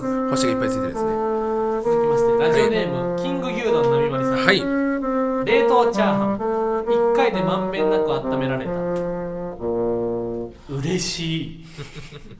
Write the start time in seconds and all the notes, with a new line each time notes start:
0.00 C4
0.93 A3
1.83 A#3
2.71 F3
3.66 A#3
4.10 C4
4.56 C#4
5.00 C4
5.47 A#3
5.93 G3
6.38 A3
6.85 A#3
7.31 F#3
7.75 D#3
8.20 C3
8.64 F3
9.58 A#2